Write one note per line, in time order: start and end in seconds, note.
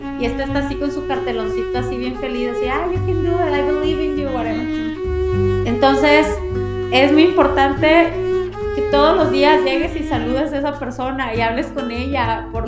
0.00 0.70 C#4
0.70 2.11 F#4
2.14 2.85 G#4
2.85 4.25 F#4
4.25 4.95 D#4
4.95 5.66 F#4
5.66 6.36 G#4
6.36 7.77 F#4
7.78 8.12 E4
8.12 8.47 F#4
8.53 9.19 G#4
9.19 9.70 F#4
9.70 9.88 E4
9.88 10.59 D#4